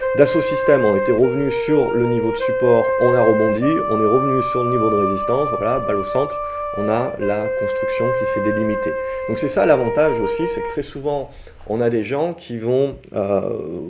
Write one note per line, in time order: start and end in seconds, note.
0.00 1.20 C5
1.21 2.39 A#4
2.39 3.59 C5
3.60 7.19 D5
7.19 9.58 C5
9.58 10.78 A#4